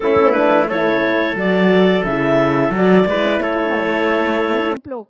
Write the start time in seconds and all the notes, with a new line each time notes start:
0.00 A3 C#4 E4 A4
0.32 D4 B4
0.68 E4 A4 C#5
1.35 F#3 F#4 D5
2.04 C#3 E4 E5
2.70 F#3 F#4
2.76 D5
3.06 G#3 E4 B4
3.40 A3 A4 C#5